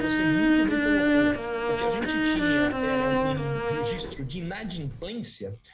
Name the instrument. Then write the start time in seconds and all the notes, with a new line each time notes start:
cello
0.00 D#4
0.68 D4
1.35 A#3
2.05 D#4
2.38 D4
2.71 C4
3.35 A#3